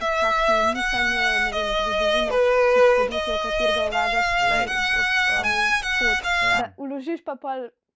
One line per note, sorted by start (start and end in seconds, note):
0.00 0.74 E5
0.74 1.52 F#5
1.52 2.30 D#5
2.30 3.07 B4
3.11 3.89 D#5
3.91 4.66 F5
4.66 5.43 F#5
5.43 5.82 G#5
5.82 6.21 F#5
6.23 6.61 F5